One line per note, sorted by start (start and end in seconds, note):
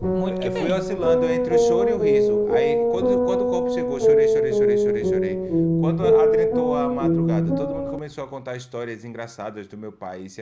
0.01 1.01 F#3
1.02 1.50 B3
1.50 1.98 A#3
1.98 2.48 G#3
2.50 3.00 A#3
3.00 4.00 B3
4.00 4.50 A3
4.50 5.00 G#3
5.02 5.49 F#3
5.49 5.99 E3
6.02 6.51 A3
6.51 7.00 B3
7.00 7.49 E3
7.49 7.99 C#4